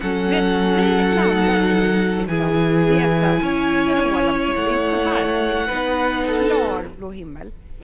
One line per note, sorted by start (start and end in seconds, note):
0.00 2.27 F#3
0.00 1.16 C#4
0.00 2.28 A4
0.00 2.26 F#5
1.16 2.29 D#4
2.27 3.40 E3
2.27 5.68 E4
2.27 3.42 G#4
2.27 4.53 G#5
3.41 4.54 C#4
3.41 5.67 C#5
4.55 5.68 A3
4.55 6.82 F#5
5.67 6.83 B3
5.67 6.81 D#4
5.67 6.23 B4
6.26 6.83 A4